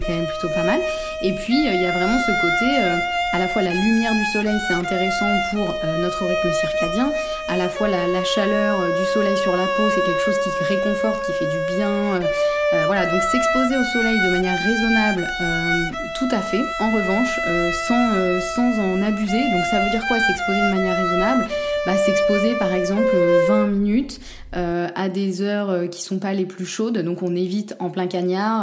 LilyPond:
\new Staff \with { instrumentName = "violin" } { \time 4/4 \tempo 4 = 81 dis''2 f''2~ | f''4 gis''4 fis''8 f''4 dis''8~ | dis''2~ dis''8 cis''4.~ | cis''1~ |
cis''8 d''4 e''4 fis''4 g''8~ | g''8 fis''4 e''2~ e''8~ | e''2 f''4 g''8 f''8 | e''4 d''2 c''4 | }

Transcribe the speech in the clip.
quand même plutôt pas mal. Et puis il y a vraiment ce côté à la fois la lumière du soleil, c'est intéressant pour notre rythme circadien, à la fois la, la chaleur du soleil sur la peau, c'est quelque chose qui réconforte, qui fait du bien. voilà, donc s'exposer au soleil de manière raisonnable euh, tout à fait. En revanche, euh, sans, euh, sans en abuser, donc ça veut dire quoi S'exposer de manière raisonnable? Bah, S'exposer par exemple 20 minutes à des heures qui sont pas les plus chaudes, donc on évite en plein cagnard,